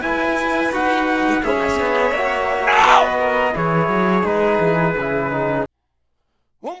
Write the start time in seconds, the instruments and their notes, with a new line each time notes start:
0.00 cello E4, trombone E4, violin B4, trumpet G#5
0.72 cello D#4, trombone F#4, trumpet F#5
1.43 cello C#4, trombone G#4, violin C#5, trumpet E5
1.79 cello B3
2.11 cello A#3, trombone F#4
2.82 cello B3, violin B4, trumpet D#5
3.19 violin A#4
3.51 cello E3, trombone E4, violin G#4, trumpet C#5
3.87 cello F#3
4.23 cello G#3, trombone D#4, trumpet B4
4.59 cello E3
4.96 cello C#3, trombone E4
5.31 trombone D#4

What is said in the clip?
las narices así y con así una gran gorra? ¡No! Un